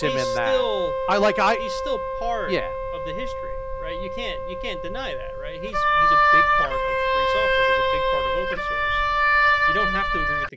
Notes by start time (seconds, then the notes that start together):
0.00 C5
5.72 D5
6.69 C5
8.56 D5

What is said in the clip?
him he's in that. still I like, I he's still part yeah, of the history, right? You can't you can't deny that, right? He's he's a big part of free software. He's a big part of open source. You don't have to agree with the